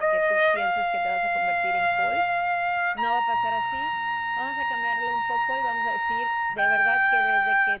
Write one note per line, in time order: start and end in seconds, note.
0.00 0.56 D#5
0.56 2.96 F5
2.96 6.56 A#5
6.57 7.77 G5